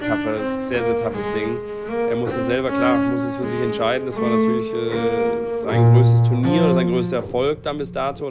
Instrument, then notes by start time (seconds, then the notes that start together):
double bass
0.00 D4
0.36 C4
0.75 A#3
1.13 G#3
1.88 A#3
2.30 C4
2.67 C#4
3.42 G#3
4.15 A3
4.93 A#3
5.71 A#2
6.43 F3